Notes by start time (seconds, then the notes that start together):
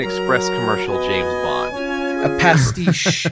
0.00 F#3 F#4 A#4 A#5
0.87 B3 D#5 G#5
1.71 C#4 F4 C#5
2.15 G#4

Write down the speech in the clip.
Express commercial James Bond, A pastiche,